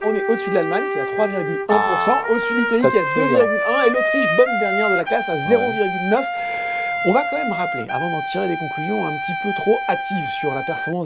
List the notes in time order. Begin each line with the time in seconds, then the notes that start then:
0.01 G4
1.68 A4
2.23 A#4
2.81 C5
3.38 D5
3.94 D#5
4.46 F5
5.05 G5
6.17 F5
7.88 G5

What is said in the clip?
on est au-dessus de l'Allemagne qui est à 3,1%, ah, au-dessus de l'Italie qui est à 2,1%, et l'Autriche, bonne dernière de la classe, à 0,9%. On va quand même rappeler, avant d'en tirer des conclusions un petit peu trop hâtives sur la performance